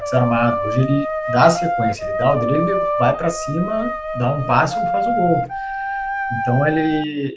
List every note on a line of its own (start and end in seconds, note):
0.00 0.77 D5
0.77 1.54 D#5
1.54 1.93 F5
1.98 2.35 D#5
2.35 3.12 D5
3.12 4.68 D#5
4.68 5.46 F5
5.48 7.04 G5